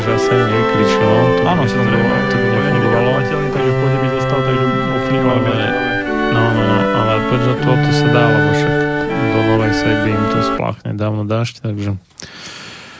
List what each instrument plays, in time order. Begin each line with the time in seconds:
0.00 double bass C4, cello E4, violin G4, oboe E5
0.26 double bass B3, cello D4
0.50 double bass A3, cello C4, violin A4
0.77 double bass G3
0.99 double bass F3, oboe D5
1.49 double bass G3, cello B3, violin G4
3.55 double bass C3, cello C4, oboe E5
5.05 double bass C4
5.55 double bass B3, cello D4, oboe G5
6.04 double bass A3, violin F#4, oboe F#5
6.54 double bass G3, violin B4, oboe E5
7.07 double bass A3, cello C#4, violin A4
7.57 double bass D3, cello D4, oboe F#5
9.07 double bass C#4, cello E4, oboe G5
9.57 double bass D4, cello D4, oboe F#5
10.09 double bass A3, cello C#4, oboe E5
10.33 violin G4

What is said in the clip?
že asi ani nevykličilo. To by Áno, nefungovalo, zrejme, to by nefungovalo. takže v pôde by zostal, takže ovplyvňoval ale, nové. No, no, no, ale prečo to, to sa dá, lebo však do novej sejby im to spláchne dávno dášť, takže